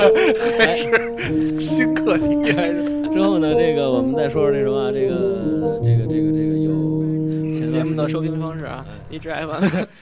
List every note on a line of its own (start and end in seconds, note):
0.00 0.39 A3
0.39 1.24 A#3
1.25 1.67 D#3
1.67 2.20 D#4
2.21 3.05 D4
3.05 3.48 D#4
3.50 3.91 A#3
3.91 4.12 C4
4.12 4.33 A#3
4.34 4.97 G#3
4.97 5.08 G3
5.08 5.19 F3
5.19 5.40 G3
5.41 5.62 D#3
5.62 5.80 A#3
5.80 6.02 A#2
6.05 8.50 D#3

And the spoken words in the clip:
还是新课题，还是之后呢，这个我们再说说那什么啊，这个这个这个这个有 节目的收听方式啊哎，荔枝 FM